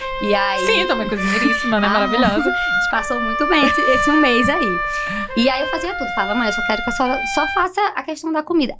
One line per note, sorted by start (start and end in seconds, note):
0.00 1.16 C5
1.16 1.75 D5
1.75 2.34 D#5
2.37 2.94 F5
2.94 5.29 D5
5.29 5.87 C5
5.88 7.04 F5
7.04 7.63 G5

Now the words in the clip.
E aí. Sim, também cozinheiríssima, né? Maravilhosa. A gente passou muito bem esse, esse um mês aí. E aí eu fazia tudo. Falava, mãe, eu só quero que a senhora só faça a questão da comida.